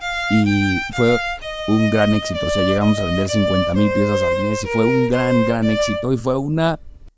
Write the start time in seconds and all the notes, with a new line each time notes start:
0.00 F5
0.45 G5
0.92 F5
1.41 D#5
2.34 D5
2.81 D#5
3.28 D5
3.74 C5
4.64 A#4
5.12 C5
5.62 D5